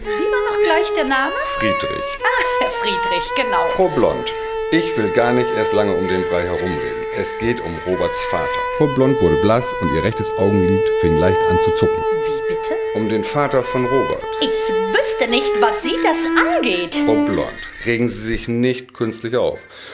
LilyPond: \new Staff \with { instrumentName = "violin" } { \time 4/4 \tempo 4 = 110 gis'2 cis''2 | b'4 ais'4 b'4 a'4~ | a'1~ | a'2~ a'8 b'4.~ |
b'8 a'4 b'4 a'4.~ | a'1~ | a'4 b'4 a'2 | gis'4 e'2 d'4 | }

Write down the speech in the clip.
wie war noch gleich der Name? Friedrich. Ah, Herr Friedrich, genau. Frau Blond, ich will gar nicht erst lange um den Brei herumreden. Es geht um Roberts Vater. Frau Blond wurde blass und ihr rechtes Augenlid fing leicht an zu zucken. Wie bitte? Um den Vater von Robert. Ich wüsste nicht, was Sie das angeht. Frau Blond, regen Sie sich nicht künstlich auf.